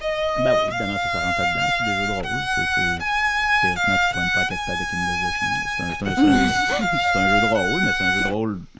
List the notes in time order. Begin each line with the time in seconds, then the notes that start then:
0.00 D#5
0.70 F5
2.23 F#5
2.99 G#5
3.76 F5
4.13 F#5
4.50 G#5
6.05 F#5
6.80 F5
7.54 F#5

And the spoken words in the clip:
ben oui, évidemment, ça, ça rentre là-dedans. C'est des jeux de rôle. C'est, Théoriquement, tu te promènes pas à quatre pattes avec une laisse de chien. C'est un, c'est un- c'est un- un jeu de rôle, mais c'est un jeu de rôle